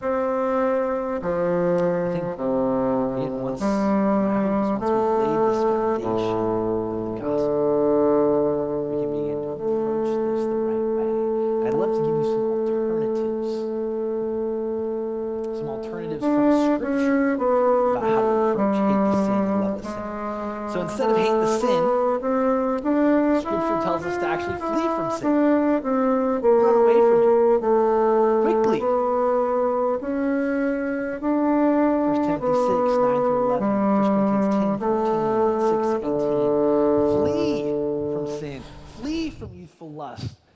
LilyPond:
\new Staff \with { instrumentName = "bassoon" } { \time 4/4 \tempo 4 = 50 c'4 f4 c4 g4 | a4 a,4 d2 | a1~ | a4. d'8 cis'8 b8 a8 g8~ |
g8 gis4 a8 b8 c'8 d'8 e'8 | f'8 e'8 d'8 c'8 ais4 a4 | b4 cis'4 d'4 b4 | g4 a4 d2 | }